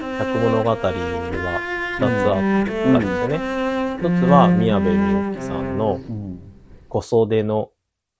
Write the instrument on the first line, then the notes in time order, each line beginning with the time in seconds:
cello
0.00 C4
0.66 A#3
1.35 F4
2.03 B3
2.33 G3
2.68 A3
3.03 B3
3.30 C4
4.00 F3
4.69 G3
5.34 C3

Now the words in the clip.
百物語は 2つあっ たんですよね。一つは宮部みゆきさんのうん。小袖の、